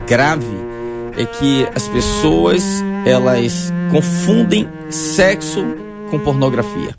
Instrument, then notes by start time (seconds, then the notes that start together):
cello
0.00 A#2
1.15 A#3
1.73 G#3
2.32 G3
3.45 F3
4.63 D#3
5.76 G#3